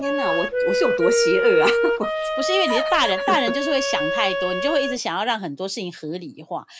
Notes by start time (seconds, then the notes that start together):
0.00 C#5
0.51 B4
0.99 A#4
1.99 D#5
3.00 C#5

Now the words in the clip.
天哪，我我是有多邪恶啊？不是因为你是大人，大人就是会想太多，你就会一直想要让很多事情合理化。